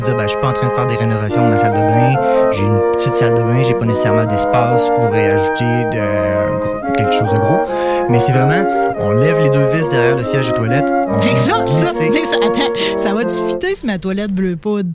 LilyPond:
<<
  \new Staff \with { instrumentName = "flute" } { \time 4/4 \tempo 4 = 141 dis''2. f''4 | g''4 f''8 dis''8 d''2~ | d''4 dis''4 f''2 | g''2 dis''2 |
f''4 g''4 gis''4 fis''4 | f''4 dis''2 cis''4 | dis''4 f''4 dis''4 f''8 dis''8 | cis''2. c''4 | }
  \new Staff \with { instrumentName = "horn" } { \time 4/4 c''2. ais'4~ | ais'4 c''4 ais'2~ | ais'4 fis'4 b'4 ais'4~ | ais'2 c''2 |
gis'4 cis''4 c''4 cis''8 gis'8~ | gis'8 ais'8 c''2 ais'4 | gis'8 fis'8 f'4 ais'4 f'4~ | f'2 e'4 f'4 | }
  \new Staff \with { instrumentName = "horn" } { \time 4/4 gis'2. f'4 | dis'8 d'8 c'4 f'2~ | f'4 dis'2 d'4 | dis'1 |
cis'8 dis'8 cis'8 dis'8 f'4. dis'8 | f'8 g'8 gis'2 f'4 | dis'4 cis'2 c'4 | ais2 g4 a4 | }
  \new Staff \with { instrumentName = "bassoon" } { \time 4/4 gis2. d'4 | dis'4 a4 ais2~ | ais4 b8 ais8 gis4 ais4 | dis2 gis2 |
cis'8 c'8 ais4 gis4 ais8 c'8 | cis'4 gis2 ais4 | c'4 cis'4 g4 a4 | ais2. f4 | }
>>